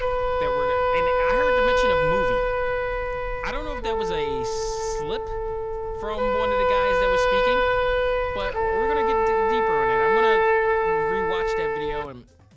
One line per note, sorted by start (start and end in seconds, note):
0.00 3.82 B4
3.82 6.17 A4
6.17 8.52 B4
8.53 12.05 A4